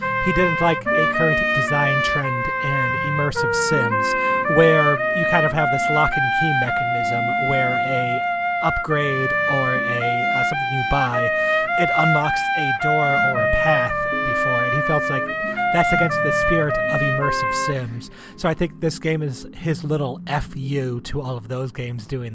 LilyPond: \new Staff \with { instrumentName = "trumpet" } { \time 4/4 \tempo 4 = 108 c''4. d''8 dis''4 d''4 | c''2 ais'4 c''4 | d''4 dis''4 f''4 g''4 | f''1 |
d''2 f''4 g''4 | dis''4 f''4 g''4 f''4 | dis''4 d''2~ d''8 dis''8 | f''4 d''4 dis''4 c''4 | }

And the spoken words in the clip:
He didn't like a current design trend in immersive sims, where you kind of have this lock and key mechanism where a upgrade or a uh, something you buy, it unlocks a door or a path before And He felt like that's against the spirit of immersive sims. So I think this game is his little fu to all of those games doing